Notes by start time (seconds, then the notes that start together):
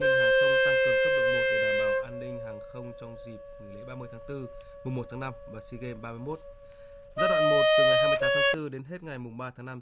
0.00 C5
2.05 C#5
7.16 D#5
8.20 C#5